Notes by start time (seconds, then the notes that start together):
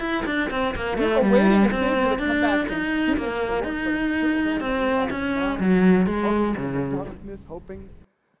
0.00 E4
0.25 D4
0.50 C4
0.75 A#3
0.97 A3
1.21 G3
1.71 C4
2.18 D4
2.68 D#4
3.17 A#3
3.63 D#4
4.60 C4
5.10 C#4
5.59 F#3
6.06 G#3
6.56 C#3